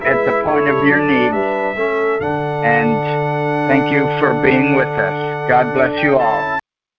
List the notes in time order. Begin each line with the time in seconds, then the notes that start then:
0.00 G#3 E4 B4 E5
0.44 A3 A4 C#5
0.67 G3
0.86 F#3 D4 D5
1.32 G3 B4 E5
1.75 A3 C#4 A4
2.20 D3 D4 F#5
5.75 D4
5.95 G5
6.18 C#4 E4 A5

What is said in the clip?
at the point of your need. And thank you for being with us. God bless you all,